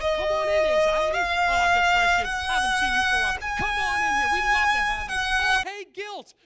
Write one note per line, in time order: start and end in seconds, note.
0.00 1.13 D#5
1.13 2.23 F5
2.23 3.37 F#5
3.41 5.08 G#5
5.08 5.63 F#5